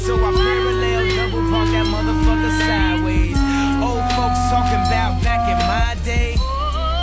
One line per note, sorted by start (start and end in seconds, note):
0.00 1.30 F#4
1.30 1.95 E4
1.95 3.25 D#4
3.28 3.90 C#4
3.90 5.21 B3
5.22 5.87 A#3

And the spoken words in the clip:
So I parallel double park that motherfucker sideways. Old folks talking about back in my day.